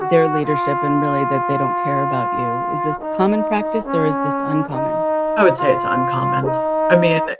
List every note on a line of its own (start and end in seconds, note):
0.00 0.43 F#4
0.43 3.00 F4
3.00 3.84 D#4
3.84 4.70 C#4
4.73 5.58 D#4
5.58 6.43 F4
6.45 7.29 D#4